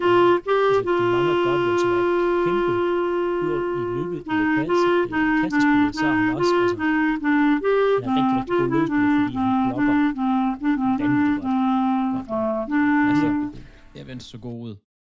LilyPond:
\new Staff \with { instrumentName = "clarinet" } { \time 4/4 \tempo 4 = 142 f'4 g'4 f'2~ | f'1~ | f'2 dis'4 f'4 | dis'4 d'4 dis'4 f'4 |
dis'4 d'4 g'4 c'4 | f'8 e'8 d'4 c'4 d'4 | c'4 d'8 c'8 d'4 c'4~ | c'4 a4 d'2 | }